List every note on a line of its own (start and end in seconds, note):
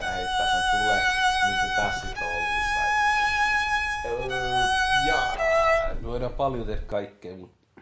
0.00 2.14 F#5
2.15 4.29 G#5
4.29 5.36 F#5
5.38 5.91 E5